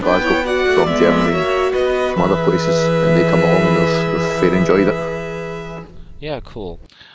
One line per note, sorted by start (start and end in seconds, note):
0.00 0.66 B3
0.00 0.22 D4
0.00 0.22 B4
0.00 0.46 G5
0.22 0.44 E4
0.22 0.44 C#5
0.44 0.87 F#4
0.44 1.31 D5
0.44 0.86 F#5
0.66 0.86 A3
0.86 1.28 G#3
0.86 1.30 B3
0.86 1.72 E5
1.28 1.72 A#3
1.28 2.16 F#4
1.28 1.72 C#5
1.72 2.16 B3
1.72 5.82 B4
1.72 2.15 D#5
2.16 5.83 E3
2.16 5.86 G#4
2.16 5.83 E5